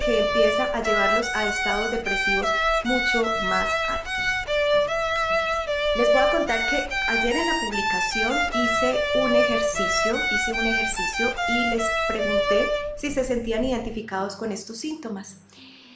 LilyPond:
\new Staff \with { instrumentName = "violin" } { \time 4/4 \tempo 4 = 148 d''2 e''4 fis''4~ | fis''4 g''4 e''4 fis''4 | e''2 fis''4 d''4 | e''2 d''2 |
fis''4 g''4 ais''4 a''4 | g''8 f''8 e''4 d''2 | e''4 fis''4 g''4 a''8 g''8 | f''4 e''4 d''2 | }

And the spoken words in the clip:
que empieza a llevarlos a estados depresivos mucho más altos. Les voy a contar que ayer en la publicación hice un ejercicio, hice un ejercicio y les pregunté si se sentían identificados con estos síntomas.